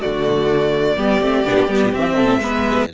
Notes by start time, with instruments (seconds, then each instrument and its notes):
0.00 cello D3, viola A3, violin F#4 D5
0.96 cello G3, viola B3, violin G4
1.20 cello A3, viola C4
1.44 cello B3, viola D4
1.68 cello G3, viola B3
1.91 cello C4, viola C4, violin E5
2.16 violin A4
2.39 cello G#3, viola B3, violin B4